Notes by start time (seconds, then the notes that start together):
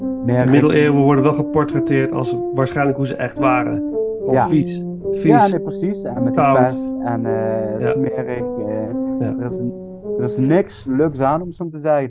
0.00 C4
1.15 D4
1.70 E4
2.24 F4
2.79 C#4
3.36 D4
3.92 A3
4.20 G3
4.44 F3
5.03 G3
6.15 C4
7.24 G3
7.80 A3
8.36 B3
8.91 C4
9.48 F#3
10.03 G#3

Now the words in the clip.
De middeleeuwen worden wel geportretteerd als waarschijnlijk hoe ze echt waren. Gewoon Ja. vies. Vies. Ja, nee, precies. En met de koud. pest en eh, Ja. smerig. eh, Ja. er, is, er is niks leuks aan, om het zo te zeggen.